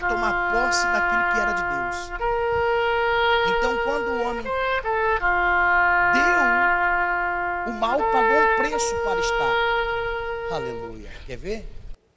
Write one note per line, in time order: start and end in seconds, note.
0.00 2.19 F4
2.19 4.41 A#4
4.44 4.81 C5
4.84 5.20 A4
5.20 7.98 F4
7.98 8.70 A4
8.70 10.93 A#4